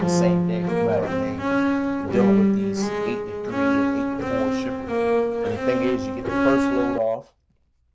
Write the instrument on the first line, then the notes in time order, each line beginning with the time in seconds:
double bass
0.00 F3
0.68 A#3
1.06 C4
1.38 C#4
2.11 G3
2.81 G#3
3.50 C#4
4.21 C4
4.87 A#3
5.56 C4
6.28 C#4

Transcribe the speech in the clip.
the same day. You Right. know what I mean? Dealing with these eight to three and eight to four shippers. And the thing is, you get the first load off,